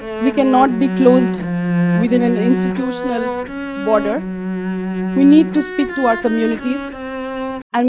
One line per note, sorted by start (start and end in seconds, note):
0.00 0.34 A3
0.34 0.69 G#3
0.69 1.38 F#3
1.41 2.07 F3
2.07 2.76 F#3
2.77 3.46 B3
3.46 4.15 C#4
4.15 5.53 F#3
5.55 5.89 F#4
5.89 6.23 F4
6.23 6.57 D#4
6.58 6.92 C#4
6.92 7.61 C4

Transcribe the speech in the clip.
we cannot be closed within an institutional border. We need to speak to our communities and